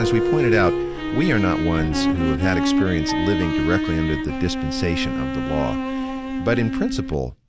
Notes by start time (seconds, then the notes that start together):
0.00 F4
0.96 D#4
1.92 C#4
2.16 C4
2.39 C#4
2.85 D#4
4.27 C4